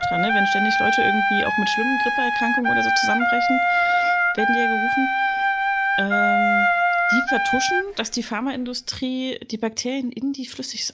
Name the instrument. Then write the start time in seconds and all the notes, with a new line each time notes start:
trumpet
0.00 F5
0.28 G5
1.44 G#5
2.63 G5
3.20 F5
4.37 G5
6.10 F5
7.27 G5